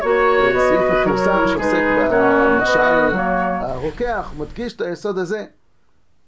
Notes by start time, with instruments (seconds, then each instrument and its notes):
0.00 bassoon A#3, clarinet F#4, flute C#5, oboe C#5
0.52 bassoon B3, flute D#5
0.80 oboe B4
1.03 bassoon F#3, oboe A#4, flute C#5
1.32 clarinet E4
1.57 bassoon G#3, clarinet D#4, oboe G#4, flute B4
2.08 bassoon A#3, clarinet C#4, oboe F#4, flute C#5
2.58 clarinet B3, bassoon B3, flute D#5
3.11 bassoon F#3, clarinet A#3, flute C#5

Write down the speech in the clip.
אה, סעיף מפורסם שעוסק במשל הרוקח, מדגיש את היסוד הזה.